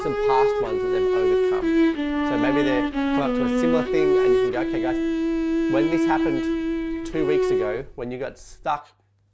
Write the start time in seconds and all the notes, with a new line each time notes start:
0.00 G#4
0.66 F#4
1.62 E4
1.95 D4
2.92 C#4
3.23 B3
3.85 F#4
4.54 E4
7.13 F#4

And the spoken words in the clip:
some past ones that they've overcome. So maybe they come up to a similar thing and you can go, okay guys, when this happened two weeks ago when you got stuck